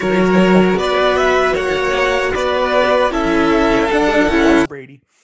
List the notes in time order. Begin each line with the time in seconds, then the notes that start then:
0.00 F#3 F#4 A#4 C#5
0.75 B3 B4 D5
1.17 E5
1.53 A#3 C#5 F#5
2.34 B3 B4 D5
3.10 C#4 E4 A4 E5
3.91 D4 F#5
4.28 C#4 E4